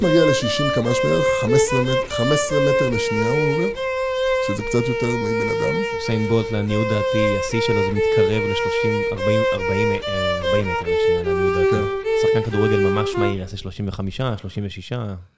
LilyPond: \new Staff \with { instrumentName = "violin" } { \time 4/4 \tempo 4 = 144 c''4 d''4 c''4. a'8 | b'8 c''8 d''4 c''4 ais'4~ | ais'4 c''2 ais'4~ | ais'1 |
c''2 ais'4 a'4 | ais'2 c''4 ais'4 | d''4 c''8 ais'8 a'4 g'4~ | g'4 a'4 g'4. f'8 | }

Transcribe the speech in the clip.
מגיע ל-60 קמ"ש בערך, 15 מט- 15 מטר לשנייה הוא עובר, שזה קצת יותר מבן אדם. יוסיין בולט, לעניות דעתי, השיא שלו זה מתקרב ל-30, 40, 40, אה, 40 מטר לשנייה, לעניות דעתי. כן. שחקן כדורגל ממש מהיר, יעשה 35, 36,